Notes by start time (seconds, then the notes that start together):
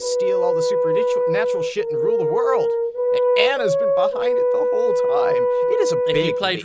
0.00 B4
1.77 A#4
2.94 B4
3.54 C#5
4.11 B4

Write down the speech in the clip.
steal all the supernatural shit and rule the world. And Anna's been behind it the whole time. It is a If big If you played.